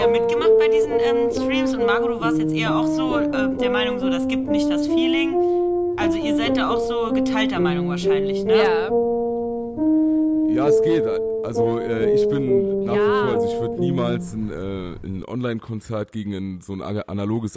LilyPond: \new Staff \with { instrumentName = "tuba" } { \time 4/4 \tempo 4 = 135 ais4 a4 ais4 c'4 | ais4 dis4 dis'4 d'8 c'8 | b4 c'4 d'4 e'4 | f'4. e'8 d'8 c'8 ais4 |
c'4 f4 g4 a4 | ais2 dis'2 | a2 ais4 gis4 | g4 gis4 ais4 f4 | }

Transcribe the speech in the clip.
ja mitgemacht bei diesen ähm, Streams und Marco, du warst jetzt eher auch so äh, der Meinung, so das gibt nicht das Feeling. Also ihr seid da auch so geteilter Meinung wahrscheinlich, ne? Ja. Ja, es geht. Also äh, ich bin nach ja. wie vor, also ich würde niemals ein, äh, ein Online-Konzert gegen ein, so ein analoges